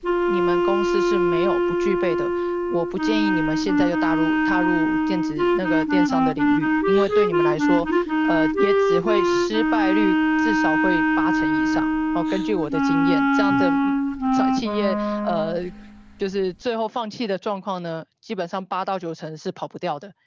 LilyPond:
\new Staff \with { instrumentName = "clarinet" } { \time 4/4 \tempo 4 = 123 f'1~ | f'2 dis'4. d'8 | dis'2. f'8 dis'8 | d'8 c'8 d'8 dis'8 g'8 gis'8 f'8 d'8 |
dis'16 f'16 dis'4 g'4 f'4 dis'8~ | dis'1~ | dis'2 cis'2~ | cis'4 c'4 gis2 | }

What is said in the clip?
你们公司是没有不具备的，我不建议你们现在就踏入踏入电子那个电商的领域，因为对你们来说，呃，也只会失败率至少会八成以上。哦，根据我的经验，这样的企业，呃，就是最后放弃的状况呢，基本上八到九成是跑不掉的。